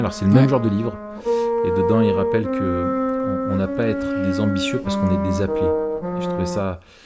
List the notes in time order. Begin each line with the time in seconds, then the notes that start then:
0.00 G#3
1.24 A#3
2.42 C4
3.61 C#4
4.83 G3
5.45 D#3
6.00 F3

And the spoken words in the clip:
Alors c'est le même genre de livre et dedans il rappelle que on- n'a pas à être des ambitieux parce qu'on est des appelés. Et je trouvais ça